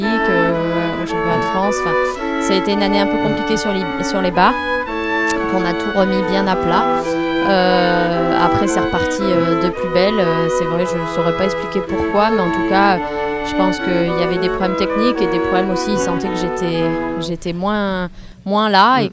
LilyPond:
<<
  \new Staff \with { instrumentName = "oboe" } { \time 4/4 \tempo 4 = 111 a'4 b'4 cis''4 d''4 | e''4 fis''2. | gis''4 a''4 fis''2 | e''4 g''4 fis''4 e''4 |
fis''4 e''4 dis''2 | e''2 cis''2 | fis''2. e''8 d''8 | cis''4 b'4 a'4 gis'4 | }
  \new Staff \with { instrumentName = "flute" } { \time 4/4 e'2 a'4 b'4 | a'1 | b'4 cis''2 b'8 a'8 | g'4 b'4. a'8 g'4 |
c''8 b'4 a'8 b'2~ | b'2 a'2~ | a'2 d''8 cis''8 b'4 | fis'2. e'4 | }
  \new Staff \with { instrumentName = "viola" } { \time 4/4 cis'4 e'2 fis'4 | e'4 d'2.~ | d'4 e'2 dis'4 | b4 e'4 dis'4 e'4~ |
e'8 dis'8 e'4 fis'2 | gis'2 e'8 a'8 e'4 | d'4. e'8 fis'4 e'4~ | e'4. cis'8 dis'8 b4. | }
  \new Staff \with { instrumentName = "bassoon" } { \time 4/4 a4 gis4 a4 b4 | cis'4 d'2 cis'4 | b4 a2 b4 | e2 b4 c'8 b8 |
a8 b8 c'4 b2 | e2 a4 a,4 | d4 d'8 cis'8 b8 a8 gis4 | ais4 b4 b,4 e4 | }
>>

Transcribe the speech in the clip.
euh, au championnat Mm. de France. Enfin, ça a été une année un peu compliquée sur, les, sur les barres, qu'on a tout remis bien à plat. Euh, après, c'est reparti euh, de plus belle. Euh, c'est vrai, je ne saurais pas expliquer pourquoi, mais en tout cas, je pense qu'il y avait des problèmes techniques et des problèmes aussi. Il sentait que j'étais, j'étais moins, moins là et Mm.